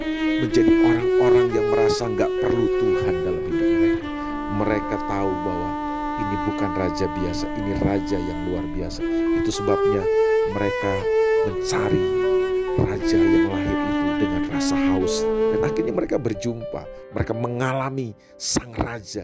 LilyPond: \new Staff \with { instrumentName = "viola" } { \time 4/4 \tempo 4 = 120 dis'4 e'4 fis'4 gis'4 | fis'2. e'4 | d'1~ | d'1~ |
d'2 e'4 g'4 | a'4 b'4 a'4 fis'4~ | fis'2 e'4 d'4~ | d'4 cis'4 a2 | }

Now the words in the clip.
menjadi orang-orang yang merasa nggak perlu Tuhan dalam hidup mereka. Mereka tahu bahwa ini bukan raja biasa, ini raja yang luar biasa. Itu sebabnya mereka mencari raja yang lahir itu dengan rasa haus dan akhirnya mereka berjumpa, mereka mengalami sang raja